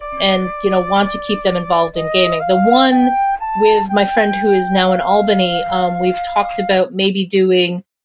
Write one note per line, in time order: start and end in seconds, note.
0.00 1.92 D5
1.93 2.39 D#5
2.39 2.88 F5
2.89 3.38 G5
3.39 3.87 A5
3.88 4.85 G5
4.85 6.78 F5